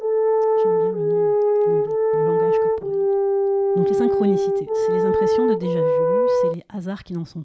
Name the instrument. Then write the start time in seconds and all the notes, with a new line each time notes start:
horn
0.00 A4
0.93 G#4
1.86 A4
2.81 G4
4.66 A4
5.61 B4